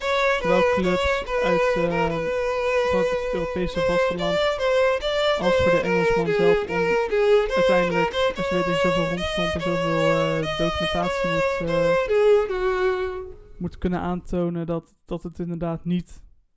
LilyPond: \new Staff \with { instrumentName = "violin" } { \time 4/4 \tempo 4 = 144 cis''4 b'4 cis''4 b'4~ | b'8 ais'8 b'2.~ | b'4 c''4 d''4 c''4 | d''4 c''4 ais'4 gis'4 |
ais'4 gis'4 c''4 ais'8 c''8 | cis''2 dis''4 cis''4~ | cis''4 dis''4. cis''4. | c''4 gis'4 fis'2 | }